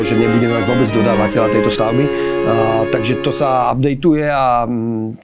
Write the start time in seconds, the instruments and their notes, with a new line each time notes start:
0.00 cello C#4, viola F4, violin G#4 F5
0.22 cello C4, viola D#4
0.46 cello A#3, viola C#4, violin C#5
0.66 cello G#3, violin C5
0.87 cello G3, viola D#4, violin A#4 D#5
1.10 violin C#5
1.31 cello G#3, violin G#4 C5
1.74 cello C#3, viola F4, violin C#5